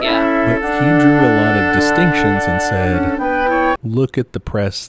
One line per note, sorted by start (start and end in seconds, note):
0.00 0.61 C#4
0.00 0.61 E4
0.00 3.21 A4
0.00 0.58 E5
0.60 1.74 D4
0.60 3.46 D4
0.60 3.18 F#5
1.74 2.31 D3
2.31 2.89 D4
2.90 3.17 C#4
3.17 3.75 B3
3.17 3.49 B4
3.17 3.75 G5
3.46 3.75 E4
3.46 3.76 C#5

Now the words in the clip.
Yeah. But he drew a lot of distinctions and said, look at the press.